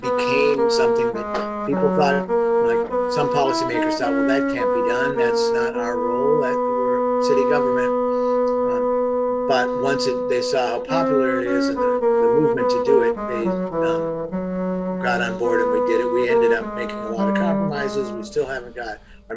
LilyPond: \new Staff \with { instrumentName = "bassoon" } { \time 4/4 \tempo 4 = 105 b4 ais4 gis4 fis4 | ais4 b4 e'8 dis'8 cis'4 | b4 ais4 b2~ | b1~ |
b2. c'4 | cis'8 b8 ais4 b8 ais8 gis8 fis8 | e4 fis2 b4~ | b8 ais8 gis4 g4 gis4 | }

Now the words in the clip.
became something that people thought, like some policymakers thought, well, that can't be done. That's not our role. That, we're city government. Um, but once it, they saw how popular it is and the, the movement to do it, they um, got on board and we did it. We ended up making a lot of compromises. We still haven't got our